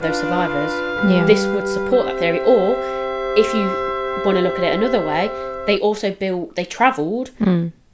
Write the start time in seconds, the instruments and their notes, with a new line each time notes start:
0.00 double bass D4, saxophone F4, flute B4, oboe F5
0.95 double bass G3, saxophone G4
1.92 double bass C4, flute C5, oboe E5